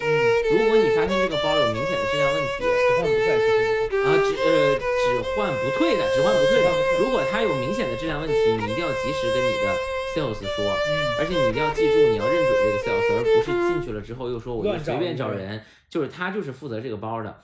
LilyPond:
\new Staff \with { instrumentName = "violin" } { \time 4/4 \tempo 4 = 138 ais'4 a'4. cis''8 d''4 | cis''2 b'4 a'4~ | a'4 g'4 c''4 b'4 | c''1~ |
c''2. a'8. ais'16 | c''1 | d''2 c''8 ais'8 a'4 | c''4. ais'4 a'8 f'4 | }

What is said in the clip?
嗯，如果你发现这个包有明显的质量问题，只换不退，只退不换。啊，只呃只换不退的，只换不退的。只换不退如果它有明显的质量问题，你一定要及时跟你的 sales 说。嗯而且你一定要记住，你要认准这个 sales，而不是进去了之后又说我就随便找人，就是他就是负责这个包的。